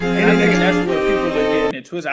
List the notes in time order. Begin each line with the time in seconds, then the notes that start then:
0.00 F3 C4 G#4 F5
0.45 D4
0.86 C4 D#4 G4 D#5
1.33 A4